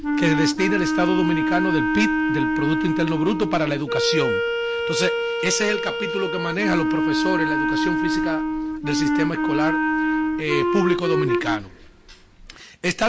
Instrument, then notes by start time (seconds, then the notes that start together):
clarinet
0.00 D4
0.55 D#4
3.86 A#4
6.58 D#4
8.80 D4
9.32 D#4
10.46 F4
11.00 F#4
11.26 F4
11.42 D#4